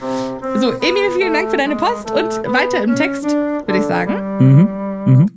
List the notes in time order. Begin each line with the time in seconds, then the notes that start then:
0.00 C3
0.40 C4
0.79 B3
1.19 A3
1.65 G#3
2.04 A3
2.44 B3
2.85 C#4
3.22 D4
3.67 D3
4.04 G3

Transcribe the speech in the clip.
So, Emil, vielen Dank für deine Post und weiter im Text, würde ich sagen, Mhm. Mhm.